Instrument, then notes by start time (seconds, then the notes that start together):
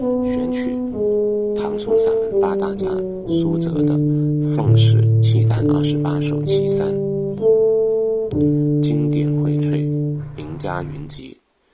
tuba
0.00 B3
0.93 G#3
1.86 A3
2.31 G3
2.79 F#3
3.26 E3
3.71 D3
4.64 A2
5.58 D3
6.45 G3
7.39 A3
8.32 D3